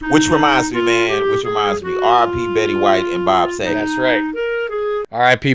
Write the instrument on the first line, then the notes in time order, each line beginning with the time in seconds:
clarinet
0.01 D#4
0.72 F4
1.08 G4
1.43 G#4
1.81 F#4
2.17 F4
3.62 D#4
4.33 A#4
4.69 G#4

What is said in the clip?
Which reminds me, man. Which reminds me. R.I.P. Betty White and Bob Saget. That's right. R.I.P.